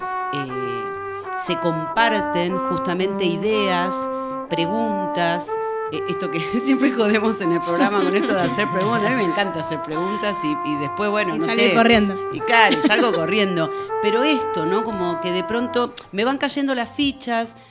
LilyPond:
\new Staff \with { instrumentName = "trombone" } { \time 4/4 \tempo 4 = 121 fis'4 g'4. fis'8 e'4 | d'4 c'4 g4 c'4~ | c'4 d'2 a'4 | g'2. f'4 |
g'4 f'2 e'4 | f'2. g'4~ | g'4 a'4 g'2 | a'2 e'2 | }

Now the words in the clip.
eh, se comparten justamente ideas, preguntas. Eh, Esto que siempre jodemos en el programa con esto de hacer preguntas. A mí me encanta hacer preguntas y, y después, bueno, Y no salir sé. corriendo. Y claro, y salgo corriendo. Pero esto, ¿no? Como que de pronto me van cayendo las fichas.